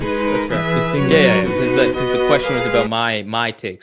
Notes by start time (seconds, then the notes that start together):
0.00 G#3 D#4 G#4 B4
0.24 A#4
0.49 E3 G#4 B4 E5
0.96 F#3 F#4 C#5
1.19 A#4
1.44 B2 D#4 F#4 B4
1.92 B3 F#4 B4 D#5
2.40 A#3 G#4 F5
2.65 G#3